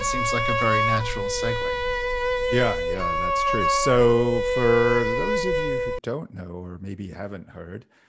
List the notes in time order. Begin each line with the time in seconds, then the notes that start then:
0.00 C#5
0.98 B4
2.99 C#5
3.99 B4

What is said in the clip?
It seems like a very natural segue. Yeah, yeah, that's true. So, for those of you who don't know or maybe haven't heard,